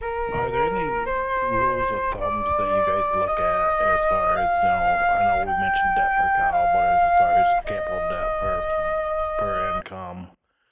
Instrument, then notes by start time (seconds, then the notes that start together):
flute
0.00 A#4
1.06 C5
2.20 D5
3.27 D#5
4.36 F5
5.45 G5
6.52 F5
7.64 D#5